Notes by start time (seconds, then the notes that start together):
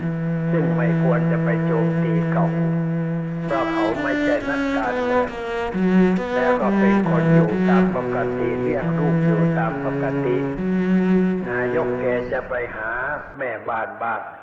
0.00 E3
3.49 E4
3.95 D4
4.41 C#4
4.83 B3
5.28 A#3
5.72 F#3
6.16 B3
6.60 G3
7.04 E3
7.50 F#3
7.89 B2
8.82 E3
9.69 C#3
10.56 F#3
11.41 B2